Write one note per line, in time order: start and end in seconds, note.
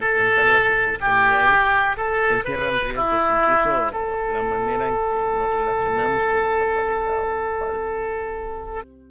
0.00 0.98 A4
1.00 1.96 G4
1.96 2.44 A4
2.44 2.93 B4
2.95 3.92 E4
3.92 8.83 A4